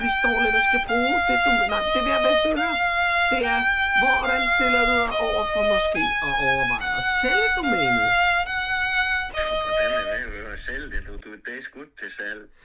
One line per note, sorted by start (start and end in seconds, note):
0.00 0.85 G5
0.88 1.68 F5
1.68 2.53 D#5
2.56 3.41 F5
3.42 4.23 G5
4.23 5.07 F5
5.10 5.94 D#5
5.94 6.79 G#5
6.80 7.62 F#5
7.62 8.45 F5
8.45 9.30 F#5
9.33 10.18 D#5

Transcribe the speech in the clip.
vi står lidt og skal bruge det, du, nej, det vil jeg vil høre, det er, hvordan stiller du dig over for måske at overveje at sælge domænet? Hvordan er det ved at sælge det? Du, du, det er skudt til salg.